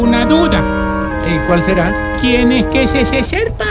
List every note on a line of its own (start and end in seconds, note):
0.00 1.09 G3
0.00 3.26 D#4
0.00 1.08 A#4
0.00 0.56 D#5
0.57 1.11 C#5
1.08 2.19 G#3
1.08 2.72 G#4
1.08 2.20 C5
2.19 3.26 D#3
2.19 3.26 A#4
2.73 3.26 G4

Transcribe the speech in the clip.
una duda. ¿Y cuál será? ¿Quién es que es ese serpa?